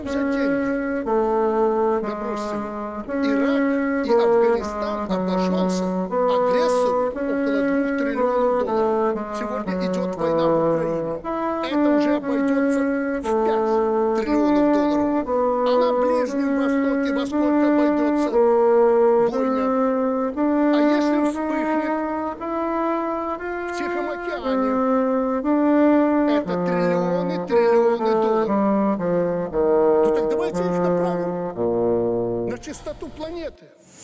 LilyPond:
\new Staff \with { instrumentName = "bassoon" } { \time 4/4 \tempo 4 = 59 cis'4 a4 gis4 cis'4 | ais8 gis8 fis4 b4 cis'4 | b8 a8 gis8 fis8 e4 e'8 d'8 | cis'4 a4 d'4 b4 |
cis'4 d'4 ais4 c'4 | d'4 dis'4 e'4 f'4 | c'4 d'4 f4 ais8 a8 | g8 f8 dis4 f4 ais,4 | }